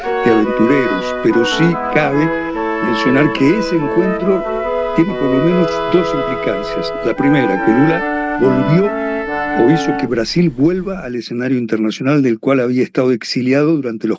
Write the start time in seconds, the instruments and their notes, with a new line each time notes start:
0.00 bassoon A#3, clarinet F#4, oboe C#5, flute F#5
0.42 bassoon B3, oboe B4, flute D#5
0.85 bassoon B2
1.27 bassoon B3, clarinet D4, oboe F#4, flute B4
1.39 clarinet D#4
1.49 bassoon A3, clarinet C#4
1.69 bassoon G#3, clarinet B3, oboe E4
1.94 oboe F#4
2.10 bassoon E3, clarinet E4, oboe G#4
2.53 bassoon A3, oboe A4, flute C#5
3.34 bassoon G#3, oboe B4, flute B4
3.77 bassoon A3, oboe A4, flute C#5
4.01 flute D#5
4.18 bassoon G#3, oboe B4, flute E5
4.42 bassoon A3, clarinet F#4
4.61 bassoon B3, clarinet G#4
5.06 bassoon B2, clarinet F#4, flute D#5
5.46 bassoon E3, clarinet G#4, flute E5
7.15 bassoon B3, clarinet D4, flute G5
7.54 bassoon C#4, clarinet E4, oboe A4
7.97 bassoon D4, clarinet D4, flute F#5
8.40 bassoon G3, oboe B4, flute E5
8.81 bassoon A3, clarinet C#4, oboe A4
9.25 bassoon D3, clarinet D4, flute F#5
9.66 clarinet C#4